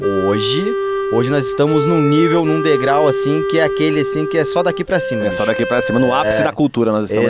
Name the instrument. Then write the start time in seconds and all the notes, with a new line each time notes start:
clarinet
0.00 G4
1.63 A4
2.43 G4
4.87 C5